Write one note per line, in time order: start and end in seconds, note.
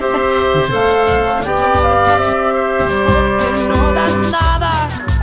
0.00 0.72 C4
0.00 0.69 G4
0.00 1.45 C5
0.00 0.70 E5
0.69 1.45 A3
0.69 1.41 A4
0.69 1.44 F5
1.44 2.16 B3
1.44 4.33 G4
1.44 2.54 D5
1.44 1.80 G5
1.82 2.18 F5
2.16 2.88 C4
2.16 2.88 E5
2.54 3.59 C5
2.88 4.33 G3
2.88 4.33 D5
3.59 4.31 B4